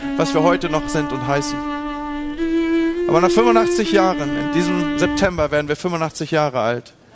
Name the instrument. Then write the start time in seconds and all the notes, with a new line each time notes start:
viola
0.00 C#4
0.63 D4
2.38 E4
2.94 F4
3.84 E4
4.11 D4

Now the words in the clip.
was wir heute noch sind und heißen. Aber nach 85 Jahren, in diesem September werden wir 85 Jahre alt,